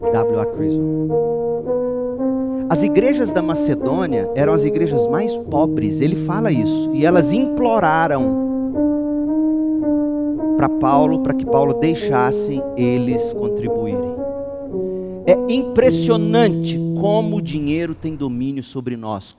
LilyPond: \new Staff \with { instrumentName = "tuba" } { \time 4/4 \tempo 4 = 110 ais4 dis4 ais4 b4 | c'4 d'4 dis'8 d'8 c'8 ais8 | gis4 ais4 dis2 | dis'4 d'4 cis'4 c'4 |
d'4 dis'4 d'4 dis'4 | c'4 ais4 gis4 cis'8 b8 | ais8 gis8 ais8 b8 cis'4 fis4 | b4 e2. | }